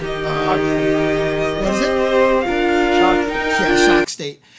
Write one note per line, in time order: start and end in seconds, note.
0.00 1.62 D#3
0.00 1.64 D#4
0.00 1.62 G4
0.00 2.40 D#5
1.64 2.45 C4
1.64 2.44 G4
1.64 2.45 C5
2.40 3.25 F4
2.40 3.21 F5
2.46 3.28 D4
2.46 4.04 A#4
3.26 3.66 D#4
3.26 3.67 D#4
3.26 4.04 G5
3.66 4.04 D4
3.66 4.04 F4